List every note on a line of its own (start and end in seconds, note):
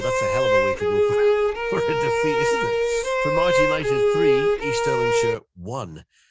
0.00 0.76 C5
0.79 1.54 G#4
1.54 3.03 A#4
3.03 3.79 C5
3.82 4.58 G#4
4.59 5.35 A#4